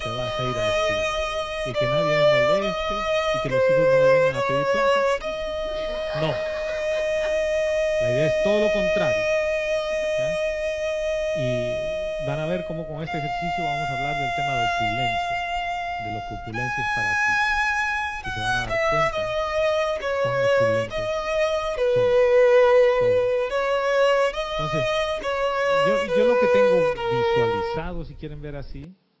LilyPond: \new Staff \with { instrumentName = "violin" } { \time 4/4 \tempo 4 = 69 dis''2 d''4 dis''4 | c''4 cis''4 dis''2~ | dis''1~ | dis''2. f''4~ |
f''2. gis''4~ | gis''4 fis''8 e''8 dis''4 cis''4 | dis''4 b'2 cis''4 | dis''4 cis''4 b'4 ais'4 | }